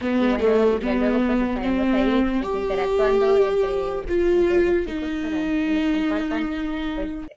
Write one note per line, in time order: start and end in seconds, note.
0.01 0.39 B3
0.39 0.80 A3
0.81 1.61 B3
1.61 2.42 C4
2.42 4.04 G4
4.08 4.86 F4
4.86 7.28 D#4